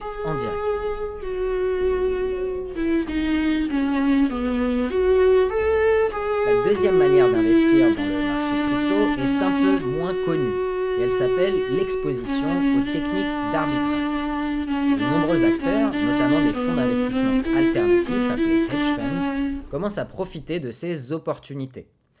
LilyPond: \new Staff \with { instrumentName = "viola" } { \time 4/4 \tempo 4 = 98 gis'2 fis'2~ | fis'8 e'8 dis'4 cis'4 b4 | fis'4 a'4 gis'4 fis'4 | e'4 d'2 cis'4 |
fis'1 | cis'4 d'2. | cis'8 d'8 e'8 cis'8 d'4 b4 | c'8 e'8 f'8 b8 e'8 d'8 cis'4 | }